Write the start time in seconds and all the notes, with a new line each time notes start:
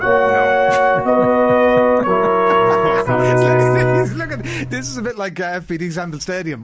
0.00 A#3 F#4 C#5 F#5
1.04 B3 B4 D#5
2.02 F#3 A#4 C#5
2.08 E4
3.05 B2 D#4 F#4 B4